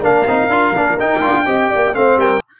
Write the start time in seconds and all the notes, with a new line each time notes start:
0.00 A#3 D4 A#4 F5
0.27 C4 D#4
0.47 D4 F4
0.74 A#3 D4
0.99 D#4 G5
1.21 D4 F4
1.45 C4 G4 D#5
1.70 A#3 D5
1.94 A3 C4 C5 F5
2.16 G3 A#4 G5